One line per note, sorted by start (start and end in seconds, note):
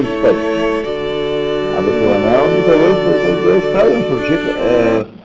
0.00 0.83 A3
0.00 0.83 E4
0.00 5.01 A4
0.00 0.84 C#5
0.83 4.17 D3
0.83 4.58 F#4
0.83 5.00 D5
4.17 4.58 D4
4.58 5.00 C4
4.58 5.01 E4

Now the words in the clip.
лечь спать, а Бакавана он для того, и ста- ста- ставлен, чтобы человек э,